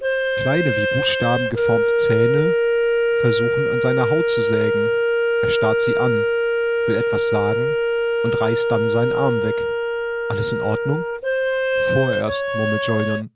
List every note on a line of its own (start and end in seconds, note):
0.00 1.53 C5
1.53 11.20 A#4
11.22 12.24 C5
12.24 13.22 C#5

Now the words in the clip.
Kleine wie Buchstaben geformte Zähne versuchen an seiner Haut zu sägen. Er starrt sie an, will etwas sagen und reißt dann seinen Arm weg. Alles in Ordnung? Vorerst, murmelt Jolyon,